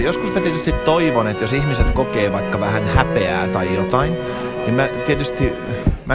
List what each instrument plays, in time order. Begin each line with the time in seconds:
0.00 cello B2, viola D#4, violin F#4 B4
0.64 cello B3, viola F#4, violin B4 D#5
1.30 cello A#3, violin C#5 F#5
1.94 cello G#3, viola G#4, violin B4 D#5
2.28 cello F#3
2.60 cello E3, violin C#5
3.24 cello F#3, viola F#4, violin A#4
3.90 cello B2, violin B4 D#5
4.54 cello B3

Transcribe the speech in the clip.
joskus mä tietysti toivon, että jos ihmiset kokee vaikka vähän häpeää tai jotain, niin mä tietysti, mä